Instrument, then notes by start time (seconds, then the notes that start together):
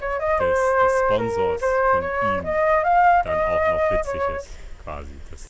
flute
0.00 C#5
0.19 D#5
0.39 C5
1.17 A#4
1.60 C5
2.01 C#5
2.43 D#5
2.83 F5
3.25 D#5
4.04 C#5